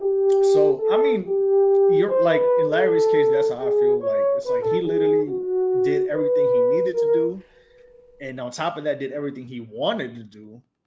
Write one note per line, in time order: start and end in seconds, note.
0.00 0.78 G4
0.78 1.20 A4
1.26 2.08 G4
2.08 2.29 C5
2.29 2.70 B4
2.70 3.55 A4
3.58 4.00 G#4
4.00 4.42 C#5
4.44 4.62 B4
4.62 4.83 A4
4.84 5.26 G#4
5.27 6.11 F#4
6.12 6.93 B4
6.93 7.36 A#4